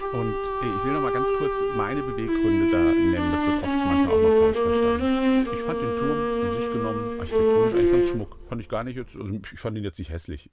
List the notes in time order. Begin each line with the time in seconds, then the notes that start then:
0.00 G4
2.27 E4
3.16 D4
3.64 C#4
4.08 A3
4.54 A#3
4.99 C4
5.45 A#3
7.31 A3
7.71 F3